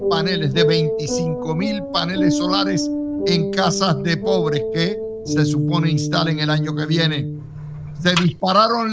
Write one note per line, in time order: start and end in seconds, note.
0.00 0.53 G3
0.54 1.07 A3
1.07 1.59 B3
1.59 2.12 C#4
2.15 3.18 D4
3.18 4.21 G3
4.21 5.25 A3
5.25 7.36 D3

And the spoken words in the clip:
paneles de 25 mil paneles solares en casas de pobres que se supone instalen el año que viene. Se dispararon